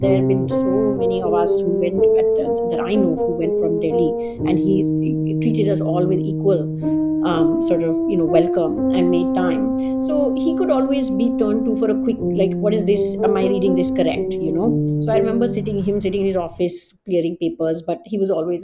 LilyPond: \new Staff \with { instrumentName = "tuba" } { \time 4/4 \tempo 4 = 123 c4 c'4 ais8 gis8 g4 | a4 ais4 c'8 ais8 gis4 | ais4 dis2.~ | dis2 dis'4 e'4~ |
e'4 f'4 c'2~ | c'1~ | c'4 f4. g8 a8 b8 | c'4 fis4 d4 g4 | }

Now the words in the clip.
There have been so many of us who went at, uh, that I know of who went from Delhi, and he, he treated us all with equal um, sort of you know welcome and made time. So he could always be turned to for a quick like what is this? Am i reading this correct? You know? So i remember sitting him sitting in his office clearing papers but he was always